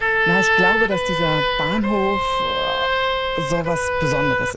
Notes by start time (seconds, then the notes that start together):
0.00 A4
0.90 B4
1.82 C5
3.64 B4